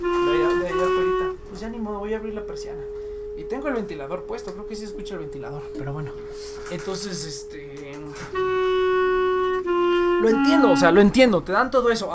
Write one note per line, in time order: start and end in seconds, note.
0.00 0.65 F4
0.68 1.33 F#4
1.33 8.32 G#4
8.32 9.62 F#4
9.63 10.27 F4
10.27 10.93 C#4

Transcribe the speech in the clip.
De allá, de allá afuera. Pues ya ni modo, voy a abrir la persiana. Y tengo el ventilador puesto, creo que sí escucha el ventilador, pero bueno. Entonces, este... Lo entiendo, o sea, lo entiendo, te dan todo eso.